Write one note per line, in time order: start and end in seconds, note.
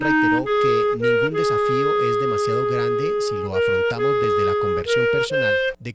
0.00 0.42 D#4
0.43 0.98 G#4
0.99 1.31 A#4
1.31 3.52 G#4
3.52 3.95 A#4
3.95 4.84 G#4
4.85 5.29 A#4
5.29 5.73 C5